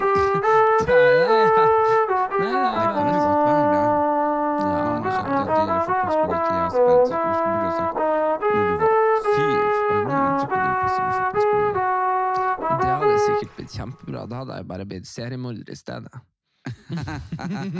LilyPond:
\new Staff \with { instrumentName = "trombone" } { \time 4/4 \tempo 4 = 143 g'4 a'4 b'4 a'4~ | a'4 fis'8 g'8 fis'8 e'8 d'4~ | d'1 | fis'8 cis'8 dis'8 e'8 fis'8 dis'8 e'4 |
b4 e'2 dis'4 | gis'4 a'4 gis'2 | cis'4 fis'2 gis'4 | fis'2 e'8 fis'8 gis'4 | }